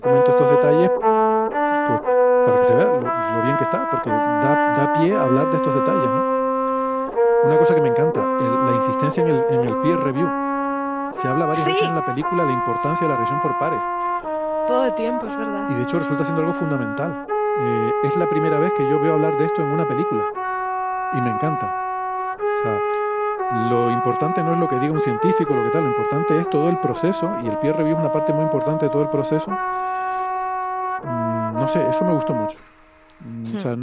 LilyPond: \new Staff \with { instrumentName = "trombone" } { \time 4/4 \tempo 4 = 59 b4 a8 d'8 b4 e'4 | d'4 c'2 ais4 | c'4 ais8 c'8 cis'4 fis'4 | f'2 dis'4 cis'4~ |
cis'4 gis'2. | fis'2 gis'4 fis'4~ | fis'8 gis'16 a'16 gis'4 fis'8 e'8 dis'4~ | dis'4 fis'4. e'8 dis'4 | }